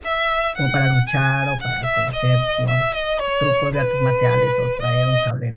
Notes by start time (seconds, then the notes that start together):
0.04 E5
0.54 F#5
1.06 G#5
1.60 F#5
1.83 E5
2.12 D#5
2.67 E5
2.93 D#5
3.19 C#5
3.73 B4
4.79 D#5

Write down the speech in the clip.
como para luchar o para como hacer como trucos de artes marciales o traer un sable,